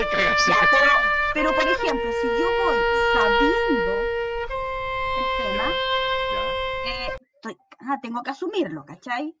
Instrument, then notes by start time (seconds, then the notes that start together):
oboe
0.00 D5
1.36 C5
1.78 A#4
4.49 C5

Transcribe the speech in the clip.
Ya, pero, pero por ejemplo, si yo voy sabiendo el tema, ¿Ya? eh, estoy- ah, tengo que asumirlo, ¿cachai?